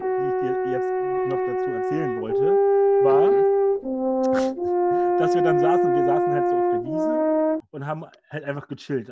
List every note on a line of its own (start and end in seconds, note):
0.00 2.26 F#4
2.28 3.80 G4
3.83 4.56 C4
4.56 6.84 F4
6.84 7.59 D#4